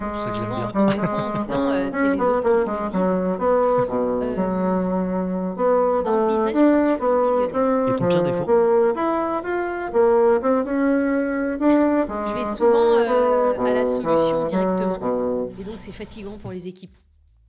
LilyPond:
\new Staff \with { instrumentName = "bassoon" } { \time 4/4 \tempo 4 = 124 gis4. g8 gis4 cis4 | cis'8 b8 ais8 gis8 fis4 b4 | b,4 fis2~ fis8 b8~ | b8 a4 d'4 b4 c'8~ |
c'8 f4 ais4 e'4 f'8~ | f'8 ais4 c'8 cis'2 | d'4 gis4 ais4 b4 | b,4 e4 fis4 b,4 | }